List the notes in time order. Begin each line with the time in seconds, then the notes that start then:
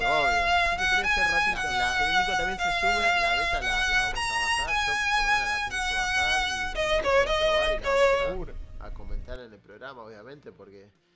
0.00 F5
0.78 F#5
1.03 G#5
1.55 F#5
2.58 F5
3.61 F#5
4.15 A#5
4.67 G#5
5.70 F#5
6.75 D#5
7.03 C#5
7.26 D#5
7.84 C#5